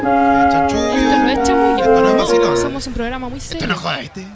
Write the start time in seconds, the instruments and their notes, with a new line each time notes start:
0.00 clarinet C#4, tuba C#4, flute G#4 F5
0.71 flute D#5
0.90 tuba C4, clarinet D#4, flute G#5
1.32 tuba A#3, clarinet C#4, flute A#4 F#5
1.77 tuba A3, clarinet C4, flute C5 F5
2.04 flute D#5
2.25 tuba A#3, clarinet F4, flute A#4 C#5